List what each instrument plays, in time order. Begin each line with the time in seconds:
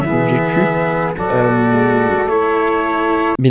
0.00 tuba E3, cello B3, saxophone G#4, trumpet E5
1.15 tuba F#3, cello F#4, saxophone A4, trumpet D5
1.71 tuba G#3
2.26 tuba A3, cello E4, trumpet C#5